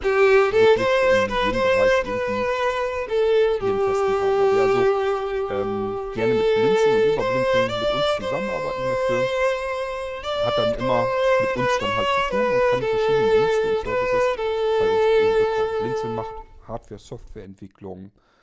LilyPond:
\new Staff \with { instrumentName = "violin" } { \time 4/4 \tempo 4 = 117 g'4 a'8 c''4 b'8 c''4 | b'2 a'4 g'4~ | g'1 | a'2 c''4 d''4 |
c''1 | d''4 c''4. b'8 cis''4 | b'4 a'2 b'4 | a'1 | }